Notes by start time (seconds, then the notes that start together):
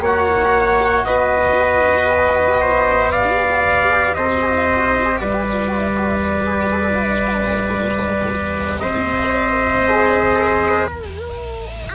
0.00 A#3 F#4 C#5 F#5
1.05 B3 B4 D#5
2.60 C5
3.11 G4 D5 F5
4.14 C4 C5 D#5
5.20 G3 B4 D5
8.79 C4 C5 D#5
9.88 G#4